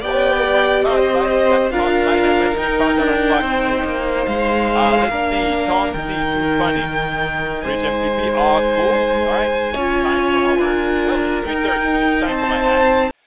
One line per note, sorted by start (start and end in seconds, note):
0.00 0.86 B3
0.00 1.71 G4
0.00 0.85 D5
0.00 0.85 G5
0.85 1.70 C4
0.85 1.72 C5
0.85 1.70 D#5
1.70 2.55 D4
1.70 2.53 F4
1.70 3.38 A#4
1.70 2.55 F5
2.53 5.07 D#4
2.53 2.98 D#4
2.53 4.25 G5
2.98 3.41 D4
3.38 3.83 C4
3.38 5.07 C5
3.84 4.26 A#3
4.25 5.09 G#3
4.25 5.93 F5
5.09 5.93 A#3
5.09 5.96 D4
5.09 7.62 A#4
5.93 7.63 D#3
5.93 9.77 D#4
5.93 7.61 G5
7.61 9.75 G#3
7.61 9.72 C5
7.61 11.41 G#5
9.72 10.58 C#4
9.72 11.46 F4
9.72 10.57 C#5
10.58 11.43 D4
10.58 12.26 A#4
11.45 12.27 D#4
11.45 13.11 D#4
11.45 12.27 G5
12.26 13.11 C4
12.26 13.10 C5
12.26 13.11 A5